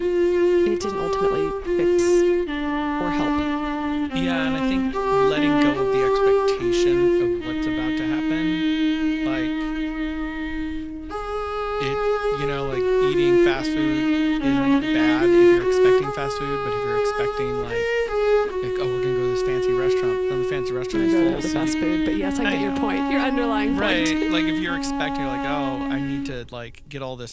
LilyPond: \new Staff \with { instrumentName = "viola" } { \time 4/4 \tempo 4 = 73 f'4 g'4 f'4 d'4~ | d'4 c'4 g'8 d'8 g'4 | f'4 dis'2.~ | dis'4. gis'2 fis'8 |
f'8 dis'4 cis'8 dis'8 f'8 fis'8 gis'8~ | gis'4. ais'8 gis'8 fis'4.~ | fis'4. e'8 dis'4 cis'4~ | cis'4 dis'4 cis'2 | }